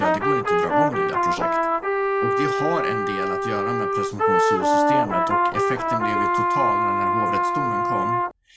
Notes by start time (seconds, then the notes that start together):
0.00 D#4
0.21 G4
0.45 G#4
0.69 D4
0.93 G4
1.14 F4
1.40 E4
1.83 G4
4.19 A4
4.60 D4
5.10 E4
5.29 F4
5.54 G4
5.78 E4
6.00 F4